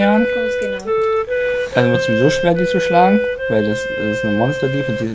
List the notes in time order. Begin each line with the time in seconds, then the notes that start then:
0.00 B4
0.84 A4
1.26 B4
1.71 C5
2.53 B4
3.37 C5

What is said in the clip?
Jahren. Ganz genau. Dann wird es sowieso schwer, die zu schlagen, weil das, ist eine Monster-Defense. Die